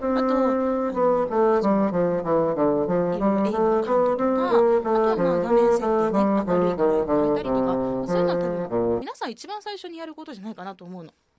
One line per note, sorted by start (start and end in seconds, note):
0.00 0.93 C4
0.93 1.26 B3
1.30 1.61 A3
1.61 1.91 G3
1.91 2.23 F3
2.23 2.55 E3
2.55 2.87 D3
2.87 3.18 F3
3.18 3.51 G3
3.51 3.83 A3
3.85 4.17 B3
4.17 4.48 C4
4.48 4.81 A#3
4.83 5.16 A3
5.16 5.47 F3
5.47 5.79 A#3
5.80 6.11 A3
6.11 6.44 G3
6.46 6.76 F3
6.76 7.06 D#3
7.06 7.38 D3
7.42 8.06 C3
8.06 8.69 F3
8.69 9.01 A#2